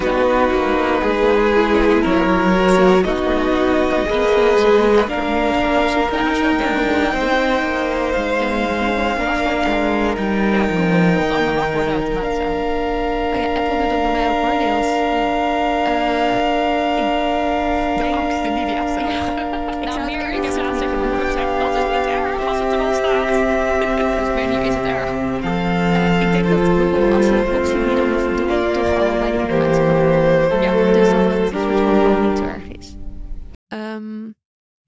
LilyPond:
<<
  \new Staff \with { instrumentName = "violin" } { \time 4/4 \tempo 4 = 59 b'2 cis''4 dis''4~ | dis''4 f''4 g''2 | f''2 g''2 | f''1~ |
f''1~ | f''8. g''16 f''4 e''2~ | e''4 f''4 c''2 | d''4 c''2 ais'4 | }
  \new Staff \with { instrumentName = "violin" } { \time 4/4 fis'4 gis'4 ais'4 fis'4 | b'4 ais'2 c''4~ | c''4 ais'2.~ | ais'1~ |
ais'1 | g'1~ | g'4 a'2 f'4~ | f'4 g'4 a'4 g'4 | }
  \new Staff \with { instrumentName = "viola" } { \time 4/4 dis'4. e'4 fis'8 dis'4 | gis'4 d'4 dis'2~ | dis'4 d'4 dis'2 | d'1~ |
d'1~ | d'2 c'2~ | c'2 f'4 c'4 | ais2 a4 d'4 | }
  \new Staff \with { instrumentName = "cello" } { \time 4/4 b8 ais8 gis4 fis4 b4 | ais8 gis8 ais4 dis'8 d'8 c'8 ais8 | gis4 ais8 gis8 g8 f8 dis4 | ais1~ |
ais1 | b2 c'2 | c4 f4. g8 a4 | ais4 e4 fis4 g4 | }
>>